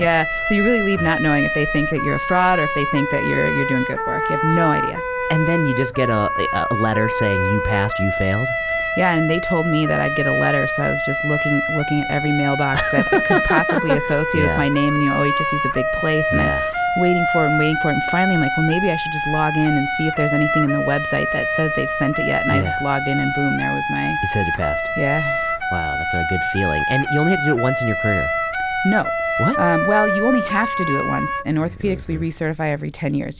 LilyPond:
\new Staff \with { instrumentName = "trumpet" } { \time 4/4 \tempo 4 = 61 e''4 dis''4 cis''4 b'4 | a'4 b'4 cis''4 b'4 | e''2 dis''4 e''4 | fis''4 dis''4 b'4 cis''4 |
dis''4 f''4 fis''4 gis''4 | fis''8 e''8 dis''4. e''8 fis''4 | gis''4 e''4 fis''4 gis''8 fis''8 | e''4 fis''8 e''8 d''4 cis''4 | }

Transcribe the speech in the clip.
yeah. So you really leave not knowing if they think that you're a fraud or if they think that you're you're doing good work. You have no idea. And then you just get a, a letter saying you passed, you failed. Yeah, and they told me that I'd get a letter, so I was just looking looking at every mailbox that I could possibly associate Yeah. with my name. And you know, OHSU's a big place, and Yeah. I'm waiting for it and waiting for it. And finally, I'm like, well, maybe I should just log in and see if there's anything in the website that says they've sent it yet. And I just logged in, and boom, there was my You said you passed. yeah. Wow, that's a good feeling. And you only had to do it once in your career. No. What? Um, well, you only have to do it once. In orthopedics, we recertify every 10 years.